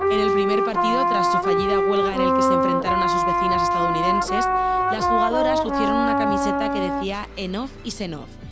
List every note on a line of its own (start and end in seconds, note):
0.00 0.71 G4
0.75 1.43 F4
1.43 2.13 G4
2.13 2.84 C4
2.85 4.26 F4
4.27 4.97 F#4
4.99 5.31 F4
5.31 5.66 D#4
5.66 7.07 C#4